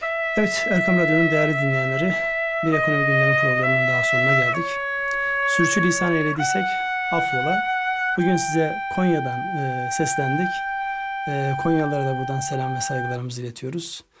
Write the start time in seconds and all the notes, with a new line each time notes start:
0.01 E5
2.71 D#5
3.62 E5
4.53 C#5
6.38 F#5
8.17 G5